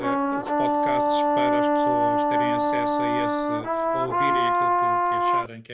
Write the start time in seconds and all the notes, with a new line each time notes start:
0.00 C#4
0.46 D4
3.63 E4
4.10 F4